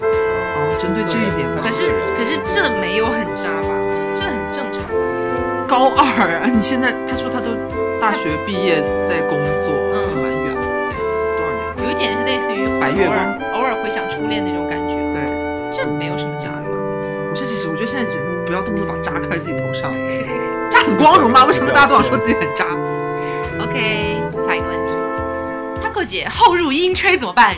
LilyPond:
<<
  \new Staff \with { instrumentName = "trumpet" } { \time 4/4 \tempo 4 = 74 c''4 b'4 c''4 d''4 | b'2 a'4 g'4~ | g'4. c''4 d''4.~ | d''8 e''8 d''8 c''4 d''4 e''8 |
f''8 g''4 fis''2~ fis''8~ | fis''8 d''2.~ d''8 | e''4 c''4 d''4 c''4 | b'2 a'2 | }
  \new Staff \with { instrumentName = "horn" } { \time 4/4 a'4. gis'8 a'2 | g'2 f'4 e'4~ | e'2~ e'8 d'4 g'8~ | g'4. a'4 g'4.~ |
g'8 a'2.~ a'8~ | a'8 b'2.~ b'8 | c''4 e'4 b'4 a'4~ | a'4 gis'4 e'2 | }
  \new Staff \with { instrumentName = "trombone" } { \time 4/4 e'2. d'4~ | d'2 c'2~ | c'2~ c'8 b4.~ | b8 c'8 d'8 e'4 d'4 c'8 |
d'8 e'4 d'2~ d'8~ | d'4. g'2~ g'8~ | g'4 a'4 e'2 | f'4 e'8 d'8 c'2 | }
  \new Staff \with { instrumentName = "tuba" } { \time 4/4 a4 e4 a8 g8 fis4 | g2 a8 b8 c'4~ | c'4. a4 g4.~ | g8 c'8 b8 a4 b4 c'8~ |
c'8 cis'4 d'2 d8~ | d8 g2 f8 e8 d8 | c8 c'8 b8 a8 gis4 a4 | d4 e4 a2 | }
>>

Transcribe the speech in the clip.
哦。针对这一点吧可是可是这没有很渣吧，这很正常吧？高二啊，你现在他说他都大学毕业在工作，嗯。就蛮远的多少年了？有一点是类似于白月光偶尔偶尔回想初恋那种感觉了，对，这没有什么渣的吧？我现在其实我觉得现在人不要动不动把渣盖在自己头上，渣很光荣吗？为什么大家都想说自己很渣？OK，下一个问题。Taco 姐后入阴吹怎么办？